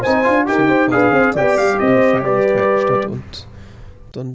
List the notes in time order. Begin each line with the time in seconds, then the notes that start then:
0.00 D#4 C5 G#5
0.06 C4
0.23 D4 F4
0.45 D#4 G4 A#4 G5
0.68 C5
0.91 D4 G#4 B4 F5
1.11 C4 C5
1.33 G4 D5 G5
1.40 B3
1.56 G3 F5
1.79 C4 C5 D#5
2.21 G3 B4 D5